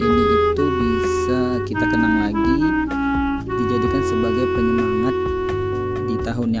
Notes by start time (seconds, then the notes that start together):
0.00 G#4
0.55 F#4
1.71 D#4
2.31 E4
2.58 D#4
2.85 C#4
3.46 F#4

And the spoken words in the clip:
ini itu bisa kita kenang lagi dijadikan sebagai penyemangat di tahun